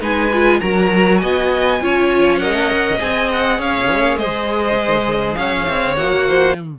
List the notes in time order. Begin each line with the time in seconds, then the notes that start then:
0.00 G#3 D#4 B4 G#5
0.32 F4
0.60 F#3 F#4 A#4 A#5
1.17 B3 D#5 G#5
1.80 C#4 F4 C#5
2.38 A#4 D#5 F#5
2.98 C4 G#4 G#5
3.32 F#5
3.58 C#4 C#5 F5
4.16 G#3 C5 D#5
5.36 C#4 C#5 F5
5.68 C4
5.96 A#3 F#4 F#5
6.28 C5